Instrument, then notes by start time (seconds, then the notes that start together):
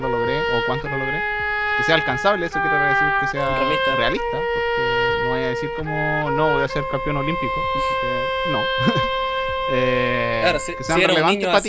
oboe
0.00 A#4
0.84 G#4
2.52 G4
3.34 C5
4.16 A#4
5.84 G#4
6.25 A#4
6.69 C5